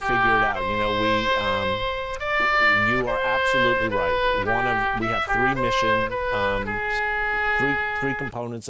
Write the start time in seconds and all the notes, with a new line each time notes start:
0.01 G4
0.54 C5
2.19 D5
3.07 C5
3.90 B4
4.45 G4
5.01 E5
5.27 G4
5.55 C5
6.10 B4
6.65 G#4